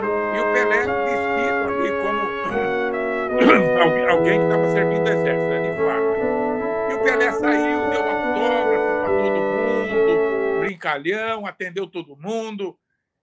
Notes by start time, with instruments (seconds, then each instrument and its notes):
0.00 tuba G#3, trombone D#4, horn G#4, trumpet C5
0.83 trombone C#4, tuba C#4, trumpet F5
1.67 trumpet C#5
2.50 tuba A#3, horn F#4, trumpet F#5
2.92 trumpet E5
3.29 tuba B3, trombone B3, trumpet D#5
4.12 tuba E3, horn G#4, trumpet E5
5.76 tuba A3, trombone C#4, horn A4
6.18 tuba B3, trombone D4
6.58 tuba C#4, trombone E4
6.99 tuba A3, trombone C#4
7.39 tuba D4, trombone D4, trumpet F#5
7.83 tuba C#4
8.22 tuba B3, horn B4
8.62 tuba A3
9.06 tuba G3, trumpet E5
9.88 tuba A3, trombone C#4, horn A4
10.28 horn G4